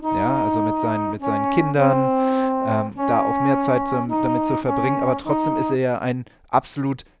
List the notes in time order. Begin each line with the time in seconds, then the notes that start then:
0.00 D#4
1.16 C#4
1.74 C4
2.93 C#4
4.07 D#4
4.62 C#4
5.22 D#4